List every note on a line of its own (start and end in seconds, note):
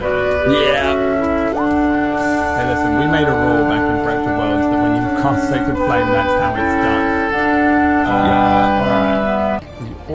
0.00 0.75 B3
0.00 0.39 F#4
0.00 0.75 B4
0.00 0.76 D5
0.39 0.77 G4
0.75 1.52 C#4
0.75 1.15 F#4
0.75 5.73 A4
0.75 1.53 E5
1.17 1.54 E4
1.53 3.05 D4
1.53 6.54 D4
1.53 5.76 F#5
3.05 4.21 D3
4.23 5.00 D4
5.02 5.76 C#4
5.73 6.53 B3
5.73 6.50 B4
5.73 7.30 G5
6.53 7.30 C#4
6.53 7.32 E4
6.53 8.07 A4
7.30 8.07 D4
7.30 8.83 D4
7.30 8.07 F#5
8.07 9.59 G3
8.07 9.59 B4
8.07 8.82 G5
8.82 9.22 C#4
8.82 9.59 E5
9.22 9.59 B3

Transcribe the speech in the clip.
know. Yeah. Hey, listen, we made a rule back in Fractured Worlds that when you cast Sacred Flame, that's how it's done. Uh, alright. The